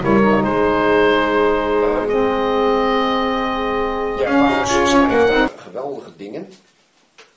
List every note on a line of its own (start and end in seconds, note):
0.00 0.44 G3
0.00 0.21 E4
0.00 0.45 A#4
0.00 0.43 C#5
0.21 2.07 D#4
0.43 4.25 G#3
0.43 4.45 G#4
0.43 2.08 C5
2.08 4.26 C4
2.08 4.25 D#5
4.25 4.46 C#4
4.25 5.30 C#4
4.25 4.66 F5
4.45 4.67 D#4
4.45 4.65 F#4
4.67 4.87 F4
4.67 4.88 G#4
4.67 5.09 C#5
4.87 5.08 C#4
4.87 5.09 F4
5.09 5.30 A#3
5.09 5.48 A#4
5.09 5.48 F#5
5.30 5.48 C4
5.30 5.48 D#4